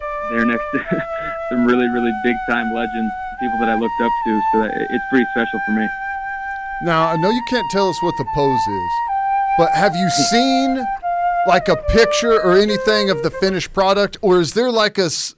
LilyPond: \new Staff \with { instrumentName = "flute" } { \time 4/4 \tempo 4 = 142 d''2 e''2 | fis''1 | g''4 ais''4 a''4 g''4~ | g''1~ |
g''8 a''4 ais''2 a''8~ | a''8 ais''4 g''2 f''8~ | f''4. g''8 f''4. dis''8 | d''4 dis''4 c''4 ais'8 c''16 cis''16 | }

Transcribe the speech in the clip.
there next to some really, really big time legends, people that I looked up to. So that it's pretty special for me. Now, I know you can't tell us what the pose is, but have you seen like a picture or anything of the finished product, or is there like a